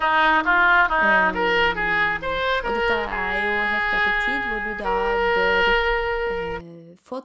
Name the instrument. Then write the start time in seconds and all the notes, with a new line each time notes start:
oboe
0.00 D#4
0.45 F4
0.88 D#4
1.34 A#4
1.75 G#4
2.22 C5
2.63 A#4
3.10 G#4
4.83 A#4